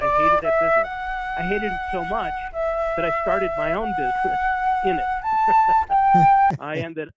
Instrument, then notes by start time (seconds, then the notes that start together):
flute
0.00 D5
0.43 E5
0.83 F#5
2.52 E5
3.79 F#5
5.21 A5
5.89 G5